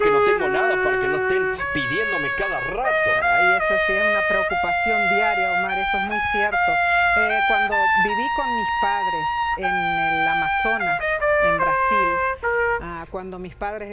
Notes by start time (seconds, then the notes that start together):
0.00 G#4
0.38 F#4
1.58 C#5
2.83 D#5
3.21 F5
3.59 D#5
4.49 F5
5.69 G5
6.10 G#5
6.51 F5
7.29 G5
7.71 A5
8.08 A#5
9.61 G5
10.79 F5
10.99 D#5
11.20 D5
11.58 C5
12.43 A#4